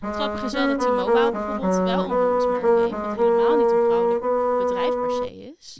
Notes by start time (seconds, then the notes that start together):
0.02 G#3
0.52 C#4
0.78 B3
1.06 A#3
1.33 G#3
1.61 F#3
2.07 B3
2.62 A#3
2.91 G#3
3.17 A#3
4.20 B3